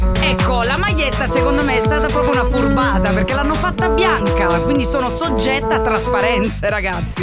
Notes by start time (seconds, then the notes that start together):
0.00 F#3
0.85 G#3
1.26 E3
1.66 A3
2.12 B3
2.49 C#4
2.92 F#3
3.29 G#3
3.76 A3
4.16 E3
5.24 A2
5.60 A3
6.02 B3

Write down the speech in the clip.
Ecco, la maglietta secondo me è stata proprio una furbata perché l'hanno fatta bianca, quindi sono soggetta a trasparenze, ragazzi.